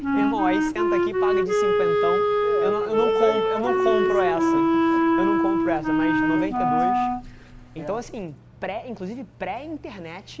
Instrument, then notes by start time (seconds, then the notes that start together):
clarinet
0.00 C#4
0.34 D#4
0.75 F4
1.09 F#4
1.46 G#4
2.89 A4
3.63 F#4
4.34 E4
5.80 D#4
6.48 B3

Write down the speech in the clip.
Meu irmão, aí senta aqui paga de cinquentão. É, eu não, eu não, compro, eu não compro essa. Né? Eu não compro essa, mas, mas 92. É então, assim pré, inclusive pré-internet.